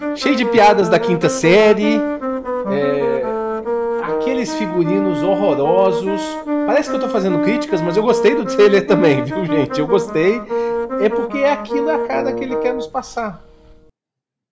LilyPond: \new Staff \with { instrumentName = "bassoon" } { \time 4/4 \tempo 4 = 149 d'8 c'8 ais4 a8 ais8 c'8 ais8 | a8 d'4 c'8 b8 g8 c'8 ais8 | a4 ais4 dis4 dis'4 | d'2 ais4 dis'4 |
d'4 c'4 d'4 dis'4 | ais4 c'4 d'4 dis'8 d'8 | c'8 ais8 gis4 ais4 c'8 ais8 | gis4 ais4 ais,4 dis4 | }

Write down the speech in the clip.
Cheio de piadas da quinta série. É... Aqueles figurinos horrorosos Parece que eu tô fazendo críticas, mas eu gostei do trailer também, viu, gente? Eu gostei. É porque é aquilo é a cara que ele quer nos passar.